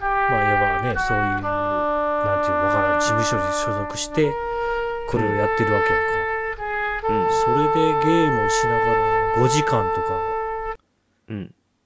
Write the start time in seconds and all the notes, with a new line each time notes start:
0.00 G4
0.94 F#4
1.41 D4
4.21 A#4
5.15 A4
6.58 G#4
7.02 A4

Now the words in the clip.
まあいわばね、そういう、なんていう、わからん、事務所に所属して、これをやってるわけやんか。うん。それでゲームをしながら5時間とか うん。